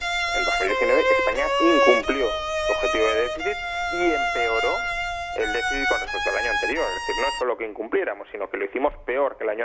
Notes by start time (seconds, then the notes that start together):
0.01 F5
0.67 C5
1.35 C#5
2.03 D#5
3.39 F5
5.39 F#5
6.07 G#5
6.75 A#5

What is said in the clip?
en 2019 España incumplió su objetivo de déficit y empeoró el déficit con respecto al año anterior. Es decir, no es solo que incumpliéramos, sino que lo hicimos peor que el año